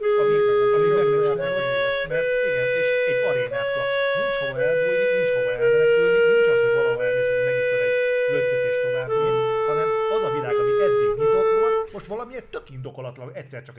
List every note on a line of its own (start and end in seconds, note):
0.00 1.38 G#4
1.38 2.07 C#5
2.10 3.49 B4
3.50 4.54 C#5
4.55 5.58 B4
5.58 6.97 A#4
6.97 9.06 B4
9.07 10.46 A4
10.46 11.16 G#4
11.16 11.86 A4